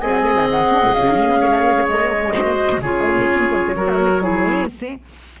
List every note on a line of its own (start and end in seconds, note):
0.00 0.95 C4
0.00 2.33 G#4
0.00 1.40 D#5
0.00 0.47 G#5
0.51 0.93 F#5
0.93 1.88 C#4
0.93 1.87 F5
1.40 2.33 C#5
1.88 2.81 G#3
1.88 2.81 D#5
2.33 2.80 F#4
2.33 2.80 C5
2.81 3.76 C#3
2.81 3.76 F4
2.81 3.75 G#4
2.81 4.67 C#5
3.76 4.67 F#3
3.76 4.21 F#4
3.76 4.23 A#4
4.21 4.67 E4
4.21 4.67 G#4